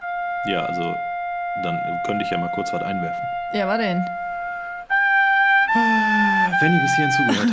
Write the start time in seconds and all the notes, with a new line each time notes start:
0.00 F5
4.89 G5
5.67 A5
6.51 G5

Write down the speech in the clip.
Ja, also dann könnte ich ja mal kurz was einwerfen. Ja, war denn? Wenn ihr bis hierhin zugehört